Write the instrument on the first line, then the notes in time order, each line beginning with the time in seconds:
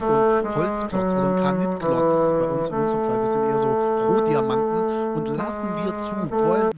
bassoon
0.00 A3
0.43 G#3
0.92 F#3
1.80 E3
2.70 A3
5.36 G#3
6.30 A3